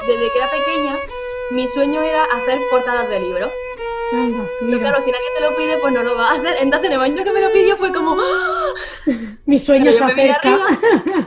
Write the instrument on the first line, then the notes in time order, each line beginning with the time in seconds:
violin
0.00 C#5
1.08 B4
3.76 A#4
4.30 B4
7.26 A4
7.78 F#4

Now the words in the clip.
desde que era pequeña mi sueño era hacer portadas de libros. Anda, Pero claro, si nadie te lo pide, pues no lo va a hacer. Entonces, en el momento que me lo pidió fue como... ¡Ah! Mi sueño se acerca.